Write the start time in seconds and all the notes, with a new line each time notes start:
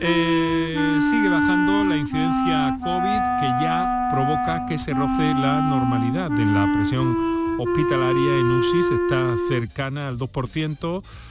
0.00 E4
0.72 D4
2.09 C4
2.78 B3
4.88 C4
6.25 D4
6.94 E4
7.61 F4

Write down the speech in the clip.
Eh, sigue bajando la incidencia COVID que ya provoca que se roce la normalidad en la presión hospitalaria en UCI, está cercana al 2%.